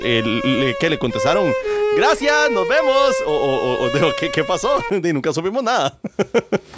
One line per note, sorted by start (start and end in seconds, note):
0.00 1.08 C#5
1.09 1.63 C5
1.63 2.17 G#4
2.20 2.72 A#4
2.72 3.26 C5
3.26 4.62 C#5
4.62 4.76 C5
4.77 4.90 A#4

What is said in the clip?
¿Qué le contestaron? Gracias, nos vemos. O, o, ¿qué, ¿qué, pasó? Y nunca supimos nada.